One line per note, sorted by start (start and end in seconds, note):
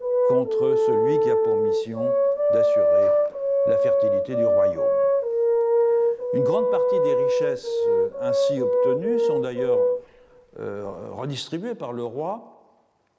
0.00 0.44 B4
0.44 1.87 A4
1.93 2.36 C#5
2.36 3.31 D5
3.31 4.27 C#5
4.30 4.74 D5
4.74 5.22 C#5
5.22 6.17 A#4
6.18 7.61 B4
7.63 8.11 A#4
8.11 8.56 C#5
8.56 9.01 B4
9.01 9.48 A#4
9.55 10.03 B4